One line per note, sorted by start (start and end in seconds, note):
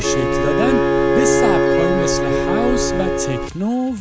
0.00 3.48 C#3
0.00 3.49 F4
0.00 3.49 G#4
0.00 3.49 C#5